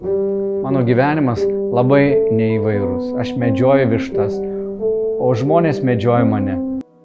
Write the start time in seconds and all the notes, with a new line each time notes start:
0.02 G3
0.68 F#3
1.35 G3
2.07 A3
2.72 B3
3.39 C4
4.12 G3
4.79 A3
5.45 G3
6.15 C4